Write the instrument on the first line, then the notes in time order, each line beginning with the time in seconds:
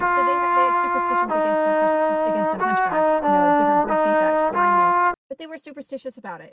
trombone
0.00 F4
1.28 D#4
2.60 F#4
2.91 D#4
3.22 D4
3.89 D#4
4.53 F4